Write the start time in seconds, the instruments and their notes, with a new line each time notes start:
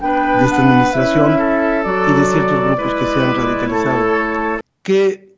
0.00 bassoon B3, clarinet D4, oboe B4, flute G5
0.49 flute F#5
0.92 bassoon C#4, clarinet E4, flute E5
1.38 oboe A4
1.83 bassoon F#3, clarinet F#4, flute D5
2.77 bassoon G#3, clarinet E4, oboe B4
3.67 bassoon A3, oboe A4, flute C#5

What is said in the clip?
de esta administración y de ciertos grupos que se han radicalizado. ¿Qué,